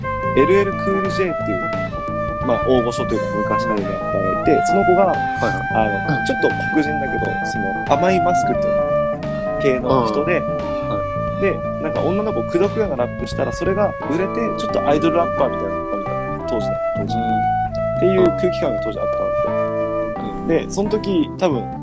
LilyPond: \new Staff \with { instrumentName = "flute" } { \time 4/4 \tempo 4 = 95 c''4 d''4 e''4 d''4~ | d''4 c''4 dis''4 f''4 | g''1~ | g''8 f''4 d''4 dis''4 d''8~ |
d''1~ | d''8 cis''2 d''4.~ | d''2 e''4 fis''4 | e''2 d''2 | }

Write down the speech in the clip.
LL クール J っていう、まあ、大御所というか昔からいるラッパーがいて、その子が、あの、ちょっと黒人だけど、その甘いマスクっていうの系の人で、で、なんか女の子口説くようなラップしたら、それが売れて、ちょっとアイドルラッパーみたいになったみたいな、当時ね、当時。うん。っていう空気感が当時あったんで、で、その時、多分、